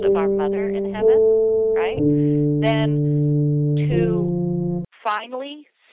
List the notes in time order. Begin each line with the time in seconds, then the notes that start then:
0.00 G3
0.99 A3
1.96 D3
3.91 F3